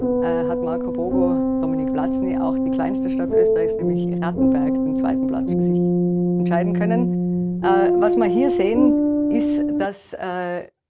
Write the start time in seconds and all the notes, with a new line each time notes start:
0.00 B3
1.10 C4
3.29 A3
3.79 F3
4.37 C4
5.46 F3
7.62 F4
8.73 D4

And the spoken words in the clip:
äh, hat Marco Bogo, Dominik Platzny, auch die kleinste Stadt Österreichs, nämlich Rattenberg, den zweiten Platz für sich entscheiden können. Äh, was wir hier sehen, ist, dass äh,